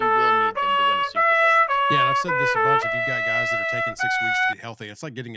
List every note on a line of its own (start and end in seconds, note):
0.00 0.54 A4
0.55 1.12 C#5
1.15 1.67 E5
1.67 2.24 C#5
2.27 2.55 B4
2.55 2.81 A4
2.81 3.94 E5
3.99 4.53 F#5